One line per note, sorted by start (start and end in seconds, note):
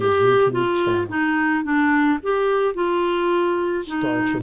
0.00 0.52 G4
0.52 1.07 F4
1.09 1.63 D#4
1.63 2.18 D4
2.22 2.74 G4
2.74 3.84 F4
3.86 4.41 D#4